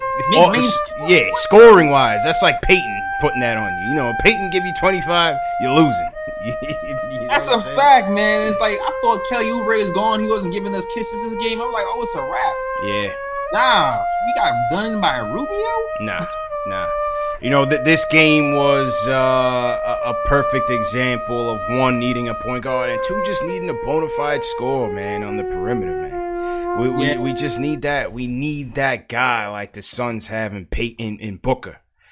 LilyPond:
\new Staff \with { instrumentName = "flute" } { \time 4/4 \tempo 4 = 69 c''8 d''8 dis''4 f''4 g''4~ | g''2 f''4 dis''4~ | dis''4 d''4 c''2 | ais'2 c''4 cis''8 dis''8 |
f''4 dis''2 d''4 | dis''4 d''4 dis''4 d''4 | dis''2 c''4 ais'4~ | ais'8 gis'8 fis'4 f'2 | }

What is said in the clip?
all, yeah, scoring wise, that's like Payton putting that on you. You know, Payton give you 25, you're losing. you know that's a fact, man. It's like I thought Kelly Oubre is gone. He wasn't giving us kisses this game. I'm like, oh, it's a wrap. Yeah. Nah, we got done by Rubio. Nah, nah. You know that this game was uh, a, a, perfect example of one needing a point guard and two just needing a bona fide score, man, on the perimeter, man. We, yeah. we we just need that. We need that guy like the Suns have in Payton and Booker.